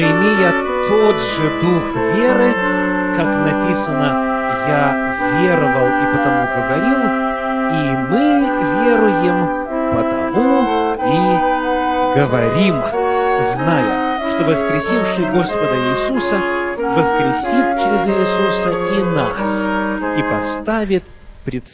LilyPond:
<<
  \new Staff \with { instrumentName = "flute" } { \time 4/4 \tempo 4 = 93 d''2. c''4~ | c''4 b'4 e''2 | g''4. f''8 e''2~ | e''8 f''8 g''2 e''4 |
fis''4 g''4 fis''4 dis''8 e''8 | fis''4 gis''8 fis''8 e''4 dis''8 e''16 fis''16 | dis''4 cis''4 fis''4 f''4 | dis''4 cis''2 c''4 | }
  \new Staff \with { instrumentName = "oboe" } { \time 4/4 a'4 b'2 a'4~ | a'4 g'2.~ | g'1~ | g'1 |
c''4 b'2. | cis''4 dis''4. cis''4 c''16 ais'16 | c''4 gis'4 ais'4 gis'8 ais'8 | c''4 cis''8 b'8 ais'4 gis'4 | }
  \new Staff \with { instrumentName = "clarinet" } { \time 4/4 fis'2 e'2 | d'2 c'2 | d'8 c'8 d'4 c'2~ | c'4 d'2 e'4~ |
e'4 dis'2 gis'4 | fis'4 dis'4 e'8 gis'8 a'8 dis'8 | gis'8 fis'8 f'4 cis'8 dis'8 f'8 fis'8 | gis'2 dis'2 | }
  \new Staff \with { instrumentName = "bassoon" } { \time 4/4 d'8 cis'8 b8 a8 gis4 a8 g8 | fis4 g4 c'2 | b2 c'2~ | c'4 b2 c'4 |
b8 a8 b2 gis4 | ais4 c'4 cis'4 fis4 | gis4 cis4 ais4 cis'4 | fis4 f4 g4 gis4 | }
>>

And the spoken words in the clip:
имея тот же дух веры, как написано, я веровал и потому говорил, и мы веруем потому и говорим, зная, что воскресивший Господа Иисуса воскресит через Иисуса и нас, и поставит пред